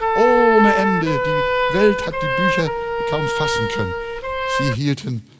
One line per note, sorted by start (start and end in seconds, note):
0.00 1.05 A4
1.05 2.10 B4
2.11 2.64 C5
2.65 4.22 A#4
4.22 4.75 C5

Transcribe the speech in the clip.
Ohne Ende. Die Welt hat die Bücher kaum fassen können. Sie hielten